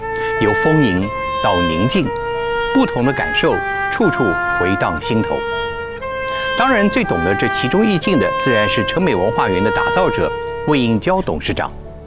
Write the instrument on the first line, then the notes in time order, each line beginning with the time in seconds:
oboe
0.00 A4
1.01 C5
2.04 A#4
3.02 G#4
3.50 G4
4.01 F4
5.01 A#4
6.00 C5
7.02 G4
8.02 C5
9.00 A#4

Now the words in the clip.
由丰盈到宁静，不同的感受处处回荡心头。当然，最懂得这其中意境的，自然是成美文化园的打造者魏应娇董事长。